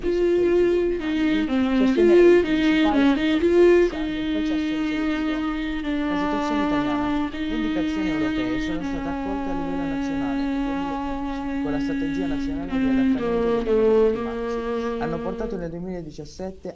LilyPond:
\new Staff \with { instrumentName = "viola" } { \time 4/4 \tempo 4 = 123 f'2 dis'4 c'4 | f'4 dis'4 cis'8 dis'8 f'4 | dis'1 | d'2. dis'4~ |
dis'2 cis'2~ | cis'1~ | cis'2 c'4 ais4 | a4 ais2. | }